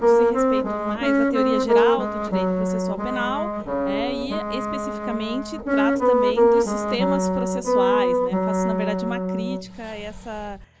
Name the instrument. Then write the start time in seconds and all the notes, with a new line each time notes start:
bassoon
0.00 A#3
0.33 C4
0.63 G#3
1.00 C#4
1.33 C4
1.67 A#3
1.97 G#3
2.30 F#3
2.97 G#3
3.65 C#3
4.29 G#3
5.65 C#4
5.98 B3
6.35 A#3
6.65 G#3
6.98 F#3
7.63 B3
8.30 F#3